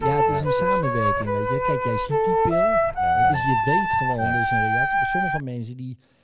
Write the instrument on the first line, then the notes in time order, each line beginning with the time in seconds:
flute
0.01 A4
0.44 B4
0.82 C#5
1.25 B4
2.09 A4
2.49 E5
2.95 F#5
3.32 A5
4.17 G5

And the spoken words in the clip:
En, ja, het is ja, een samenwerking, ja. weet je. Kijk, jij ziet die pil, ja, dus je weet gewoon, er is een reactie. Sommige mensen die